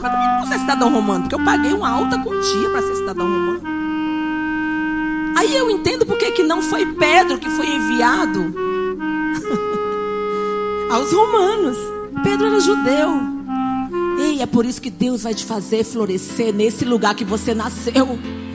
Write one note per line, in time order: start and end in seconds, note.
0.02 0.43 B3
0.43 1.32 C4
1.34 1.79 D4
1.81 2.25 C4
2.27 3.14 G4
3.14 3.58 F4
3.61 6.07 D#4
6.07 6.49 A#4
6.49 6.93 D#4
6.94 7.39 F4
7.40 8.52 D#4
8.52 8.95 F#4
8.95 9.40 D#4
9.41 12.09 G#4
12.11 13.43 C#4
13.43 13.88 C4
13.89 14.33 F4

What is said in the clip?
Mas como é que você é cidadão romano? Porque eu paguei uma alta quantia para ser cidadão romano. Aí eu entendo porque que não foi Pedro que foi enviado aos romanos. Pedro era judeu. Ei, é por isso que Deus vai te fazer florescer nesse lugar que você nasceu.